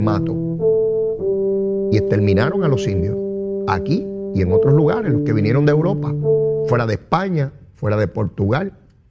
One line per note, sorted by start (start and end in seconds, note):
0.00 0.59 E3
0.59 1.18 A3
1.19 4.45 G3
4.47 5.04 A3
5.04 6.22 D3
6.22 6.81 A3